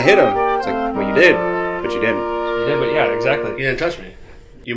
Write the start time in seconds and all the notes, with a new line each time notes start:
0.00 C4 G4 D#5 G5
0.33 A#3 D5
0.58 A3 C4 C5 F5
0.93 G3 A#4 D#5
1.22 F3 F4 A4 D5
1.49 D#5
1.81 A#3 A#4 D5